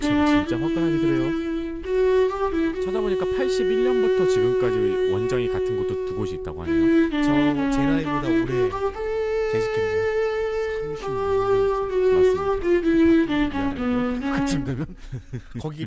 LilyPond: \new Staff \with { instrumentName = "viola" } { \time 4/4 \tempo 4 = 131 d'4 e'2. | fis'4 g'8 e'8 fis'2~ | fis'1~ | fis'2~ fis'8 e'4 d'8~ |
d'8 cis'4 d'8 e'8 fis'8 g'8 a'8~ | a'1 | g'2 fis'4 g'8 f'8 | e'4 d'8 cis'8 b4 cis'4 | }